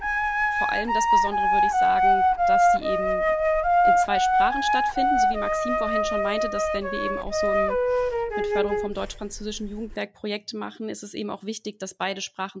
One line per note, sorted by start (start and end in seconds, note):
0.00 0.85 G#5
0.87 1.29 A#5
1.31 1.71 G#5
1.71 2.35 F#5
2.36 2.79 F5
2.81 3.62 D#5
3.62 4.05 F5
4.07 4.49 F#5
4.49 4.91 G#5
4.94 5.33 F#5
5.33 6.81 D#5
6.81 7.23 C#5
7.29 7.69 D#5
7.69 8.10 B4
8.10 8.30 A#4
8.30 8.94 G#4